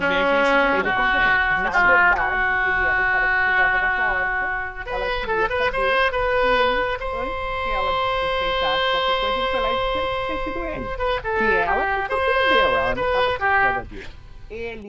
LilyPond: \new Staff \with { instrumentName = "oboe" } { \time 4/4 \tempo 4 = 139 cis'2 fis'2 | f'4 fis'2.~ | fis'2.~ fis'16 b'8.~ | b'16 a'8 b'8 c''4 b'4.~ b'16~ |
b'16 c''2.~ c''8.~ | c''1~ | c''4. b'8 a'4 g'4 | c''2 b'4 g'4 | }